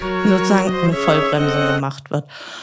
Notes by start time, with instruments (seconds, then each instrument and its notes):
0.00 cello F#3, clarinet F#4, violin A#4, oboe C#5
0.65 violin C5, oboe D#5
0.91 cello C#4, clarinet G#4, violin C#5, oboe E5
1.34 cello C4, clarinet A4, violin D#5, oboe F#5